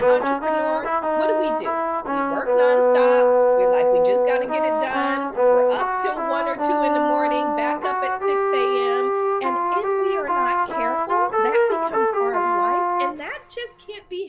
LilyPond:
\new Staff \with { instrumentName = "trombone" } { \time 4/4 \tempo 4 = 146 b8 cis'8 dis'4 e'8 dis'4. | e'4 cis'4 b2~ | b2. dis'4 | cis'4 b4 fis'4 e'4 |
d'2. fis'4 | g'2. f'4 | g'4 f'4 e'4 f'8 a'8 | ais'8 e'8 a'8 g'8 f'2 | }